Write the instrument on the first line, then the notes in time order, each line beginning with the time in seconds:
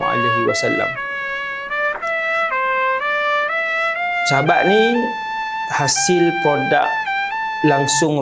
trumpet
0.00 C#5
0.47 E5
0.95 C#5
1.69 D5
2.01 E5
2.50 C5
3.00 D5
3.48 E5
3.95 F5
4.46 G5
4.94 A5
5.95 G5
6.83 A5
7.05 G5
7.30 A5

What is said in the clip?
alaihi wasallam. Sahabat ni hasil produk langsung